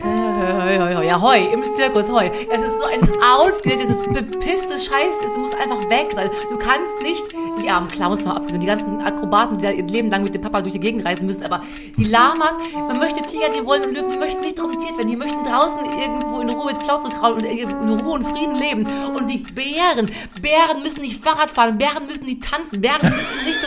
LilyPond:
\new Staff \with { instrumentName = "saxophone" } { \time 4/4 \tempo 4 = 99 f'4. fis'8 gis'2 | a'4 gis'4 g'4 fis'4 | gis'1 | e'4 d'2.~ |
d'1 | e'4 d'4 a'8 g'8 fis'4 | e'4 d'2.~ | d'4 cis'4 d'4 cis'4 | }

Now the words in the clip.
Hoi, hoi, hoi. Ja, hoi, im Zirkus, hoi. Es ist so ein outgedatetes, bepisstes Scheiß. Es muss einfach weg sein. Du kannst nicht, die armen Clowns mal abgesehen, die ganzen Akrobaten, die da ihr Leben lang mit dem Papa durch die Gegend reisen müssen, aber die Lamas, man möchte Tiger, die wollen und Löwen, die möchten nicht domptiert werden. Die möchten draußen irgendwo in Ruhe mit Plauze kraulen und in Ruhe und Frieden leben. Und die Bären, Bären müssen nicht Fahrrad fahren, Bären müssen nicht tanzen, Bären müssen nicht